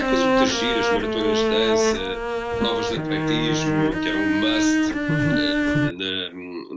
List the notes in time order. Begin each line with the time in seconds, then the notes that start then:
0.00 C4
0.51 A#3
1.01 A3
1.95 A#3
2.96 D#3
3.92 D#4
4.93 D4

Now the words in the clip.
há coisas muitas giras, maratonas de dança, provas de atletismo, que eram um must eh, na,